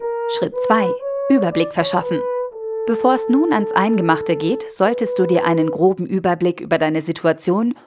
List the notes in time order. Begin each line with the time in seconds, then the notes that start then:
0.00 A#4
0.52 B4
0.99 C#5
1.50 D5
1.77 C#5
2.00 B4
2.51 A4
4.82 B4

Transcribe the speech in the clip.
Schritt 2. Überblick verschaffen. Bevor es nun ans Eingemachte geht, solltest du dir einen groben Überblick über deine Situation